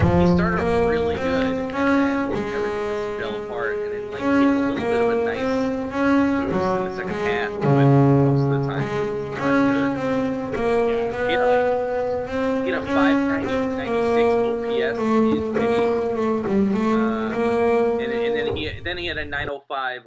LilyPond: \new Staff \with { instrumentName = "double bass" } { \time 4/4 \tempo 4 = 104 f4 ais4 c'4 cis'4 | gis2.~ gis16 cis'8.~ | cis'16 ais4 c'4 cis'4 fis8.~ | fis16 gis4 cis2 gis8.~ |
gis16 cis'4 c'4 ais4 b8.~ | b4~ b16 c'4 cis'4 c'8. | ais2 a4 ais4 | a8 g8 a4 ais2 | }